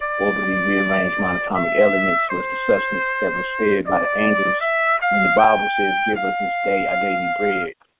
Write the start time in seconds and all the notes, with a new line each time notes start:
0.00 D5
1.54 E5
2.28 C5
3.85 D5
4.60 E5
5.01 F5
5.38 G5
6.15 F5